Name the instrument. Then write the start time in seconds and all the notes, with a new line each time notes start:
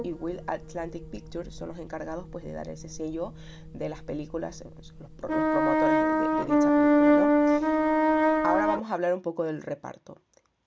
bassoon
0.00 D#3
5.27 D#4
6.48 D4
7.60 D#4